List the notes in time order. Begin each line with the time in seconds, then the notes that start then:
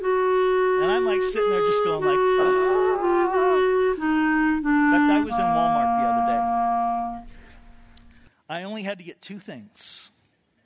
0.00 F#4
1.32 G#4
1.98 F#4
2.99 F4
3.29 F#4
3.97 D#4
4.61 D4
5.27 A#3